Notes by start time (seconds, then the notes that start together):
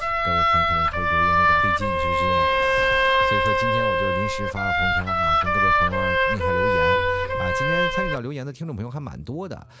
0.00 E5
0.92 D5
1.80 C5
4.55 F5
5.06 E5
5.45 D5
5.91 C5
6.39 B4
7.28 C5